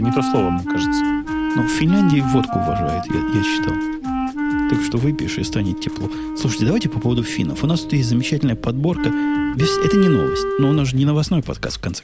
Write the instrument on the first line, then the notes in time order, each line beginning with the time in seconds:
clarinet
0.00 C4
0.62 D4
1.23 D#4
1.85 C#4
2.16 C4
2.46 A#3
3.05 D#4
4.01 C4
4.33 D4
4.93 D#4
8.94 D4
9.57 G4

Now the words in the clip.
не то слово, мне кажется. Но в Финляндии водку уважают, я, я читал. Так что выпьешь и станет тепло. Слушайте, давайте по поводу финнов. У нас тут есть замечательная подборка. Без... Это не новость, но у нас же не новостной подкаст, в конце